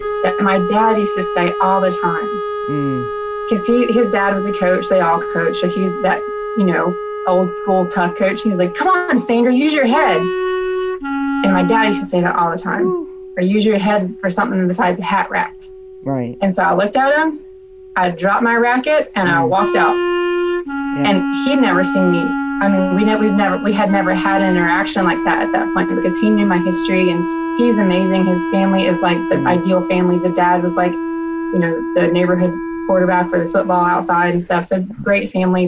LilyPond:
\new Staff \with { instrumentName = "clarinet" } { \time 4/4 \tempo 4 = 56 gis'1~ | gis'1~ | gis'4~ gis'16 fis'4 cis'4 fis'8.~ | fis'1~ |
fis'2~ fis'16 f'4 cis'8.~ | cis'2~ cis'16 dis'4 e'8.~ | e'1~ | e'1 | }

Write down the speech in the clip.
that my dad used to say all the time. Because mm. he his dad was a coach. They all coach. So he's that, you know, old school tough coach. He's like, come on, Sandra, use your head. And my dad used to say that all the time. Ooh. Or use your head for something besides a hat rack. Right. And so I looked at him, I dropped my racket and mm. I walked out. Yep. And he'd never seen me. I mean, we ne- we've never we had never had an interaction like that at that point because he knew my history and he's amazing. His family is like the mm ideal family. The dad was like, you know, the neighborhood quarterback for the football outside and stuff. So great family.